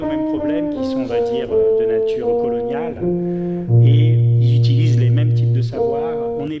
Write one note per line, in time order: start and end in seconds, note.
0.01 0.38 D#4
0.38 0.75 D4
0.75 1.09 C4
1.09 1.46 A#3
1.49 2.21 A3
2.21 2.95 A#3
3.00 3.67 F3
3.67 5.71 A#2
5.75 6.47 A#3